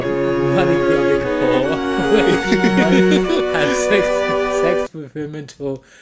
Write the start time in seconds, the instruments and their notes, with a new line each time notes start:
0.00 cello C#3, viola F4, violin G#4 C#5
0.81 cello C#4
1.22 cello B3, viola D#4
1.62 cello A#3, viola C#4, violin F#4 F#5
2.02 violin G#4
2.41 cello F#3, viola F#4, violin A#4
3.23 cello B3, violin B4 D5
4.06 viola G4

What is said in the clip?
money grubbing whore where she won't have sex sex with him until